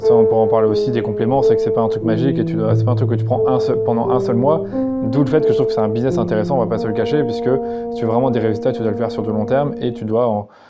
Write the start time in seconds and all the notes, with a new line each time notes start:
0.01 A3
0.67 G#3
1.38 A3
2.01 E3
2.68 A2
3.34 A3
4.03 G3
4.72 C4
5.38 A3
6.08 F3
6.74 A#3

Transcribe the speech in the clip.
Ça, on pourra en parler aussi des compléments. C'est que c'est pas un truc magique et tu dois, c'est pas un truc que tu prends un pendant un seul mois. D'où le fait que je trouve que c'est un business intéressant, on va pas se le cacher, puisque si tu veux vraiment des résultats, tu dois le faire sur du long terme et tu dois